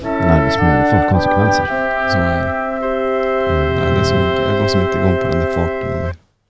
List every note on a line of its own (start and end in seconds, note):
0.00 0.56 C#4
0.00 0.55 E4
0.00 1.14 A4
0.00 0.58 E5
0.55 1.67 D4
0.55 1.12 D4
0.55 1.12 F#5
1.12 1.67 B3
1.12 2.81 G4
1.12 1.68 G5
1.68 6.12 C4
1.68 2.80 C4
1.68 6.12 E5
2.80 6.12 G4
2.80 6.12 C5